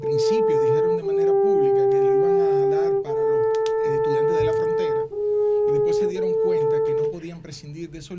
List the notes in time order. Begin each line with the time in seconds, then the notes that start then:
0.00 A4
1.02 G4
3.05 A4
5.11 G#4
6.14 A4